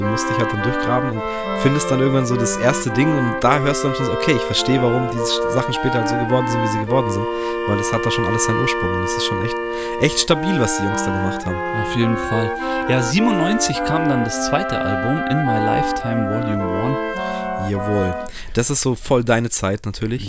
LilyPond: <<
  \new Staff \with { instrumentName = "flute" } { \time 4/4 \tempo 4 = 105 c''4 d''4 e''4 d''4~ | d''4 c''4 e''2 | f''4 d''4 g''4 a''4 | ais''1~ |
ais''2 g''2 | gis''4 g''2 f''4~ | f''4 e''4. f''8 g''4 | e''2 fis''4 dis''4 | }
  \new Staff \with { instrumentName = "oboe" } { \time 4/4 g'2 c''2 | b'4 g'4 c''2~ | c''4 ais'2 c''4 | d''1~ |
d''2 ais'2 | gis'4 cis''4 c''8 ais'8 a'4 | g'1~ | g'4 c''2 b'4 | }
  \new Staff \with { instrumentName = "clarinet" } { \time 4/4 e'4 d'4 a'2 | g'8 f'8 e'4 g'2 | f'2 dis'2 | f'1~ |
f'2 dis'4 e'4 | f'2 e'4 f'4 | d'4 c'2 d'4 | c'8 d'8 e'4 a4 b4 | }
  \new Staff \with { instrumentName = "bassoon" } { \time 4/4 c'4 b4 a8 g8 f4 | g4 c4 c'4 ais4 | a4 ais4 dis'8 d'8 c'4 | ais1~ |
ais2 dis'4 g4 | f4 c'8 ais8 c'4 d'4 | b4 c'2 b4 | c'4 a4 fis4 gis4 | }
>>